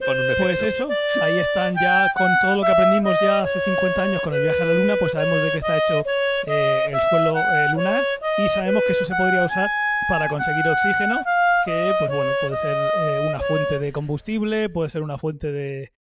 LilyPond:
\new Staff \with { instrumentName = "clarinet" } { \time 4/4 \tempo 4 = 139 c''2 d''2 | g''4 fis''4 e''4 dis''4 | cis''2 b'2 | cis''4 dis''4 cis''4 dis''4 |
e''4 fis''4 cis''4 dis''4 | b'4 fis''4 gis''2 | fis''2 f''4 dis''4 | cis''4 dis''2 cis''4 | }